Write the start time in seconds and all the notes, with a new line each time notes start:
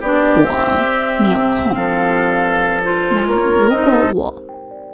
0.00 B3 D4 G4 D5
0.42 C4 E5
1.33 C3
1.73 F3 A4 F5
2.84 F4 C5
3.26 A#3 A#4 C#5
3.69 C4 D#4 D#5
3.91 A4